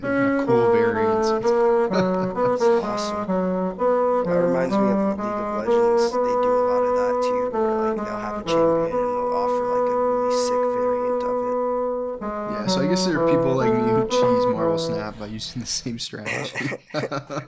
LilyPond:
\new Staff \with { instrumentName = "bassoon" } { \time 4/4 \tempo 4 = 128 cis'4 ais4 a4 ais4 | fis4 b8 ais8 gis4 fis4 | b4 f4 g4 gis4 | ais4 b2. |
a4 gis4 e4 b4~ | b1~ | b2 gis4 fis4 | e4 a4 b4 e4 | }